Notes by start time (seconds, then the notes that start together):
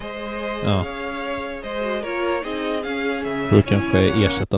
0.00 G#3 G#4 C5 D#5
0.79 C#4 C#5 F5
1.62 G#3 C5 D#5
1.80 F#4
2.01 A#3 F4 A#4 C#5
2.41 C4 D#4 G#4 D#5
2.82 C#4 F5
3.23 C#3 E5
3.63 C#4 E4 C#5 G#5
4.04 A#3 C#4 F#5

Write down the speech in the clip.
stand-up. Ja. Liksom, hitta sin grej. Får du kanske ersätta